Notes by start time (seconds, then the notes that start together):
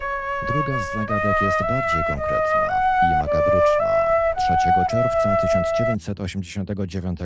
0.00 C#5
1.08 D#5
1.62 E5
2.16 D#5
2.68 F#5
3.26 D5
3.79 E5
4.34 F#5
4.88 E5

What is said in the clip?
Druga z zagadek jest bardziej konkretna i makabryczna. 3 czerwca 1989